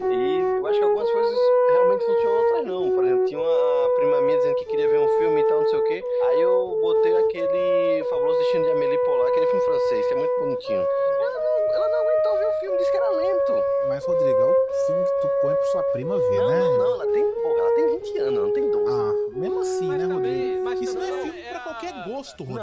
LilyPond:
\new Staff \with { instrumentName = "horn" } { \time 4/4 \tempo 4 = 90 fis'4 gis'8 ais'8 b'4 ais'4 | fis'4 b'2 a'4~ | a'4 b'4 a'4 cis''4 | b'1 |
cis''4 dis''2 cis''4~ | cis''4 c''4 cis''2 | b'4. gis'8 ais'4 gis'4~ | gis'4 fis'2. | }